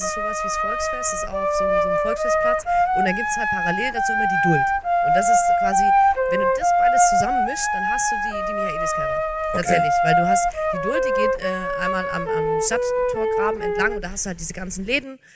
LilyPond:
\new Staff \with { instrumentName = "flute" } { \time 4/4 \tempo 4 = 137 dis''2. d''4~ | d''4 dis''4 f''8 fis''8 gis''4~ | gis''4 g''2 f''4~ | f''4 g''4 c''4 f''4~ |
f''8 fis''8 gis''2 dis''4~ | dis''2 f''2 | dis''8 cis''8 c''4 cis''2 | a'4 b'4 a'4 gis'4 | }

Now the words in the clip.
ist sowas wie das Volksfest, das ist auch auf so, einem- so einem Volksfestplatz. Und dann gibt's halt parallel dazu immer die Duld. Und das ist quasi, wenn du das beides zusammenmischst, dann hast du die, die Michaelis-Kerber. Okay. Tatsächlich, weil du hast die Duld, die geht äh, einmal am, am Stadttorgraben entlang und da hast du halt diese ganzen Läden,